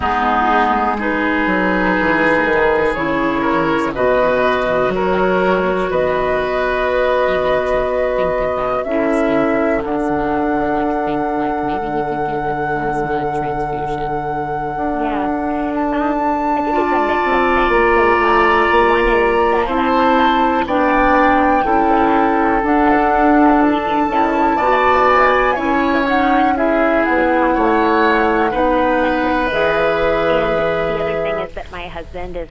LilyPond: <<
  \new Staff \with { instrumentName = "flute" } { \time 4/4 \tempo 4 = 61 gis'4 b'2 cis''4 | dis''4 cis''4 dis''2~ | dis''4 e''4 fis''2~ | fis''1 |
a''2 ais''2 | a''4 g''2 fis''4 | a''4. gis''4 fis''8 e''8 fis''8~ | fis''2 e''2 | }
  \new Staff \with { instrumentName = "oboe" } { \time 4/4 dis'4 gis'2~ gis'8 ais'8 | b'4 ais'4 b'2~ | b'4 a'2.~ | a'1~ |
a'4 d''2. | c''4 d''4 a'2~ | a'4 d''4 cis''4 gis'4 | cis''4 b'2. | }
  \new Staff \with { instrumentName = "clarinet" } { \time 4/4 b4 dis'2 e'4 | fis'1~ | fis'4 e'4 d'2~ | d'1~ |
d'4 f'2. | e'4 d'4 e'4 d'4~ | d'8 e'8 fis'4 e'8 dis'8 e'4~ | e'4 dis'4 gis'2 | }
  \new Staff \with { instrumentName = "bassoon" } { \time 4/4 gis4. fis8 e8 dis8 cis4 | b,4 fis4 b2~ | b4 cis'4 d'2 | d2. d'4~ |
d'4. c'8 ais8 a8 ais4 | c'4 b4 cis'4 d'4~ | d'8 cis'8 b4 cis'4. b8 | a4 b4 e2 | }
>>